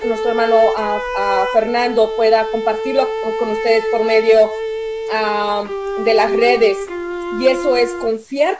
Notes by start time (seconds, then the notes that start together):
0.00 A4
0.77 B4
1.60 A4
5.66 G4
6.88 F4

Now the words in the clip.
nuestro hermano uh, Fernando pueda compartirlo con ustedes por medio de las redes. Y eso es confiar